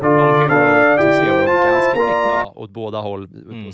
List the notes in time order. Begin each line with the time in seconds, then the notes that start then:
0.00 D3 F4 A4 D5
0.48 D4 A4 D5 F5
0.97 E4 G4 G5
1.25 C5
1.46 F4 A5
1.71 E4
1.94 A#3 F4 A#5
2.00 D5